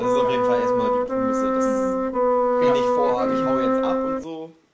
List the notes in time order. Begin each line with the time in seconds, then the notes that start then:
0.00 B3
1.08 C4
2.12 B3
3.15 C4